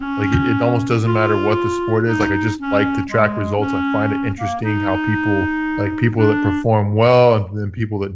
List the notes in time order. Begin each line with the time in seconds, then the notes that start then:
0.00 C#4
1.04 F4
2.05 D#4
2.59 C#4
3.07 G#3
3.58 C#4
4.36 A#3
4.61 D#4
6.14 D4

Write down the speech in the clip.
Like it, it almost doesn't matter what the sport is. Like I just like to track results. I find it interesting how people like people that perform well and then people that